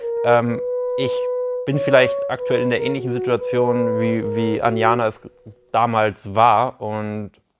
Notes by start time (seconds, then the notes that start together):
0.00 A#4
0.47 B4
1.70 C#5
2.36 B4
2.76 A#4
2.96 F#4
3.37 B4
4.20 A#4
4.63 F#4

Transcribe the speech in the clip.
ähm, ich bin vielleicht aktuell in der ähnlichen Situation, wie, wie Anjana es damals war und